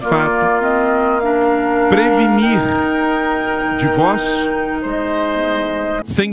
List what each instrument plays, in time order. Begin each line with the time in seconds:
0.00 clarinet A#3, bassoon A#3, oboe F4, flute D5
0.60 clarinet C4, flute D#5
1.19 clarinet D4, oboe A#4, flute F5
2.40 bassoon D#4, clarinet D#4, flute G5
3.64 bassoon D#3
4.81 bassoon G#3, oboe C5, flute D#5